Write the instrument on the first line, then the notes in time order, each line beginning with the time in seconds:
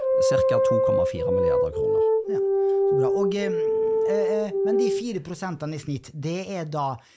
horn
0.00 C5
1.15 B4
1.72 A4
2.24 G4
3.38 A4
4.49 G4